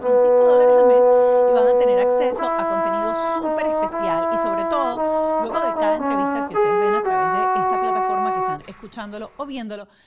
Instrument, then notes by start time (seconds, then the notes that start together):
trombone
0.00 B3
2.38 E4
3.42 D#4
3.91 E4
4.95 D#4
5.53 E4
5.75 D#4
5.98 C#4
6.54 G#4
7.04 F#4